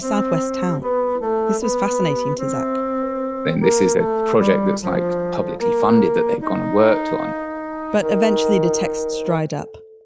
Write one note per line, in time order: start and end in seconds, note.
0.00 0.80 C4
0.81 1.20 B3
1.20 1.60 A3
1.60 2.37 B3
2.37 3.57 C4
3.60 3.97 A#3
3.97 4.37 A3
4.38 4.78 G3
4.82 5.59 F3
5.59 6.39 A#3
6.40 7.99 D#4
7.99 9.39 D#3